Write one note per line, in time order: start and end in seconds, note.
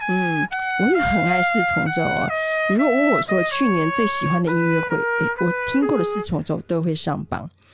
0.00 0.47 G#5
0.50 0.94 F#5
0.94 1.86 F5
1.86 2.29 F#5
2.29 2.76 D#5
2.78 3.25 E5
3.27 3.51 D#5
3.51 4.44 C#5
4.46 4.89 B4
4.89 5.36 A#4
5.36 5.81 B4
5.81 6.28 G#4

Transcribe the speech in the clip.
嗯，我也很爱四重奏哦。你如果问我说去年最喜欢的音乐会，诶，我听过的四重奏都会上榜，